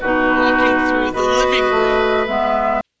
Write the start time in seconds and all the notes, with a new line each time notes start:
0.00 B2 D#4 F#4 B4
1.12 B3 F#4 B4 D#5
1.70 A3
2.27 G#3 B3 E5